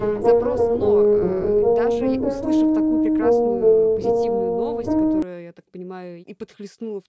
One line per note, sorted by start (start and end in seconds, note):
0.00 0.19 G#3
0.23 0.41 A#3
0.41 0.57 B3
0.57 0.77 A#3
0.80 1.21 G#3
1.22 1.42 F#3
1.42 1.62 G#3
1.62 2.00 A#3
2.00 2.21 C4
2.22 2.42 C#4
2.42 3.22 D#4
3.22 3.60 A#3
3.60 4.00 A3
4.03 4.84 A#3
4.87 5.22 D#4